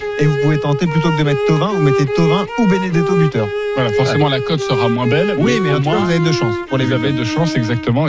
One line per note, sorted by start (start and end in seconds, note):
0.00 0.83 G#4
0.85 1.24 A#4
1.24 1.66 G#4
1.70 2.06 G4
2.06 2.47 G#4
2.47 2.89 A#4
2.92 3.33 G4
3.33 4.57 G#4
4.57 4.98 G4
5.02 5.40 G#4
5.40 5.81 F#4
5.86 6.67 F4
6.67 7.92 D#4